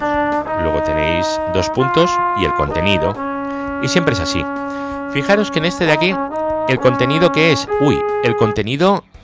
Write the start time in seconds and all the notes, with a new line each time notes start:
0.00 D4
0.46 D#4
1.78 F4
2.70 D#4
3.15 C#4
5.87 D#4
6.09 C#4
6.30 D#4
6.79 C#4
7.67 G#4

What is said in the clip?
Luego tenéis dos puntos y el contenido. Y siempre es así. Fijaros que en este de aquí, el contenido que es, uy, el contenido